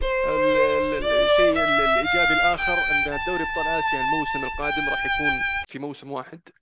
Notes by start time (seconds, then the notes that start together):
0.01 C5
1.01 D5
1.55 E5
2.03 F5
2.57 G5
3.11 A5
4.61 G5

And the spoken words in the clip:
الشيء الإيجابي الآخر أن دوري أبطال آسيا الموسم القادم راح يكون في موسم واحد.